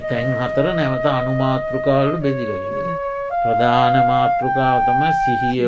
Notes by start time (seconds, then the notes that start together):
0.00 D#5
2.21 C#5
3.30 F5
4.41 G5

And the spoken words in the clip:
තැන් හතර නැවත අනුමාතෘකාවලට බෙදිලගල. ප්‍රධාන මාතෘකාව තමයි සිහිය